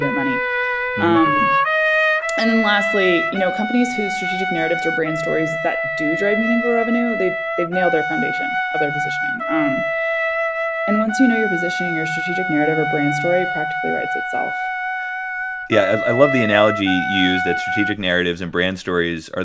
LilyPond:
\new Staff \with { instrumentName = "trumpet" } { \time 4/4 \tempo 4 = 107 b'2 cis''4 dis''4 | e''2 fis''2~ | fis''4 e''2.~ | e''4.~ e''16 fis''2~ fis''16~ |
fis''8. e''2. fis''16~ | fis''1~ | fis''1 | e''2 fis''2 | }